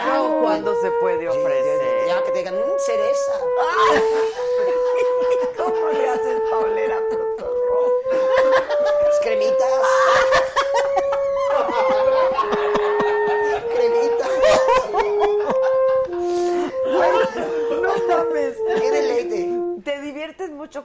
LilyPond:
\new Staff \with { instrumentName = "horn" } { \time 4/4 \tempo 4 = 97 dis'4 ais'4 c''2 | cis''4. b'8 a'4 b'4~ | b'4 a'2. | b'4 c''4 d''4 c''4~ |
c''4 cis''2 c''4 | gis'2 ais'4 c''4 | gis'4 c''4 f'4 c''4 | ais'2 a'4 f'4 | }